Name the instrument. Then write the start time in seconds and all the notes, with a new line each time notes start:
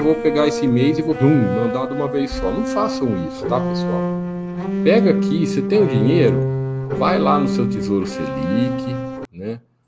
double bass
0.00 A#3
1.13 B3
2.28 C4
3.46 F3
4.60 G3
5.76 C3
6.93 G3
8.08 C4